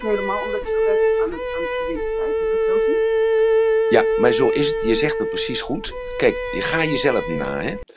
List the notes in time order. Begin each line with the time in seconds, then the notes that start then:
0.00 B4
0.64 A4
1.32 B4
1.95 A4
5.90 B4